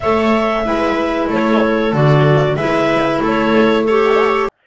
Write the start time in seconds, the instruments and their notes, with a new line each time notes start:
0.00 double bass A3, clarinet A4 E5, viola C#5
0.64 double bass G#3, clarinet E4, viola B4
1.28 double bass A3, viola A4, clarinet C#5
1.92 double bass D3, clarinet F#4 D5
2.56 double bass G#3, clarinet E4 E5, viola B4
3.21 double bass A3, viola A4, clarinet C#5
3.84 clarinet G4 A4, viola C#5